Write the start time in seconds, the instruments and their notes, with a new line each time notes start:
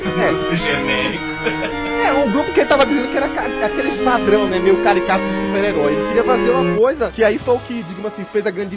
0.00 cello B3, viola D#4, violin F#4 D#5
0.30 cello A#3
0.56 cello G#3, violin B4 F5
0.83 violin F#5
1.01 violin G#5
1.12 cello D#3, violin A#4 F#5
1.70 cello A#3, viola D4, violin F5
2.25 cello D#4, viola D#4, violin F#5
2.83 cello C#4
3.38 cello C4, violin G#4 G#5
3.68 cello A#3, viola C#4
3.95 cello G#3, viola C4, violin D#5
4.50 viola F4, violin A#4 C#5
5.10 cello G3, viola D#4
5.66 cello G#3, violin G#4 C5
6.21 cello G3, viola F4, violin C#5
6.51 cello F3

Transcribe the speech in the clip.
Um É. grupo genérico. É, um grupo que ele tava dizendo que era aqueles padrão, né? Meio caricato de super-herói. Ele queria fazer uma coisa que aí foi o que, digamos assim, fez a grande